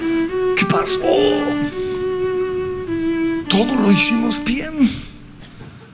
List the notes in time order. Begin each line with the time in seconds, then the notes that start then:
0.00 E4
0.29 F#4
0.58 G4
0.87 F#4
1.03 E4
1.14 D4
1.71 F#4
2.87 E4
3.45 D4